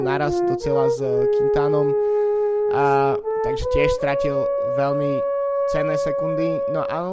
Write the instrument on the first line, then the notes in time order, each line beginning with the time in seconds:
horn
0.00 F#4
0.21 F4
0.60 A#4
0.97 G#4
3.22 A4
3.61 B4
3.98 C#5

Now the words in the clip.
naraz do cieľa s Quintánom a takže tiež stratil veľmi cenné sekundy. No a